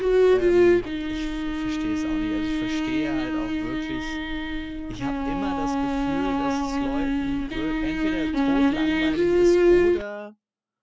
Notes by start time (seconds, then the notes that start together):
0.00 F#4
0.39 F4
0.85 D#4
4.98 C#4
7.50 D#4
8.33 C#4
8.72 D#4
9.16 F4